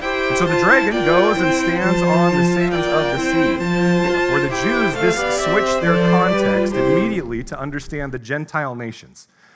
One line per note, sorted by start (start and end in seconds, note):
0.00 0.44 E4
0.00 0.48 G4
0.00 0.90 C5
0.00 0.46 G5
0.44 0.89 F4
0.44 0.68 F4
0.44 0.91 A5
0.68 0.91 E4
0.91 1.36 A#3
0.91 1.34 F4
0.91 1.35 D5
0.91 1.80 G5
1.34 1.81 C4
1.34 1.79 E4
1.34 2.58 C5
1.80 2.71 F3
1.80 3.16 F4
1.80 2.70 A5
2.58 2.69 E5
2.70 3.15 A#3
2.70 3.16 D5
2.70 3.59 G5
3.15 3.59 C4
3.15 3.59 E4
3.15 5.17 C5
3.59 4.04 F3
3.59 4.48 F4
3.59 4.48 A5
4.08 4.49 F4
4.49 4.93 E4
4.49 4.92 G4
4.49 4.95 G5
4.92 5.15 A3
4.92 5.15 A4
4.92 5.37 F5
5.15 5.38 B3
5.15 5.83 G4
5.15 5.63 D5
5.37 5.83 C4
5.37 5.80 E5
5.65 6.32 C5
5.80 6.28 F3
5.80 6.29 A4
5.80 6.70 D5
6.29 6.72 G3
6.29 6.51 G4
6.29 6.70 B4
6.53 6.73 F4
6.70 7.17 C3
6.70 7.18 E4
6.70 7.15 G4
6.70 7.16 C5